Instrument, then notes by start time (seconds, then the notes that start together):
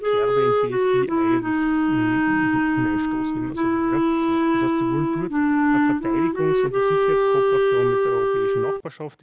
clarinet
0.00 G#4
0.69 F#4
1.07 E4
1.41 D#4
3.54 E4
5.29 D4
6.00 E4
6.33 F#4
6.71 G4